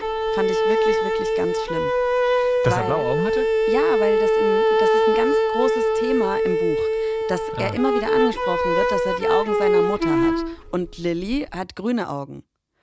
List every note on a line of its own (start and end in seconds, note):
0.00 1.67 A4
1.67 2.78 B4
2.78 7.73 A4
7.76 8.05 G#4
8.05 8.33 A4
8.36 9.20 B4
9.20 9.46 A4
9.46 9.99 G#4
9.99 10.56 E4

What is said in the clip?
Fand ich wirklich, wirklich ganz schlimm. Dass er Weil- blaue Augen hatte? Ja, weil das im, das ist ein ganz großes Thema im Buch, dass er Ah. immer wieder angesprochen wird, dass er die Augen seiner Mutter hat. Und Lily hat grüne Augen.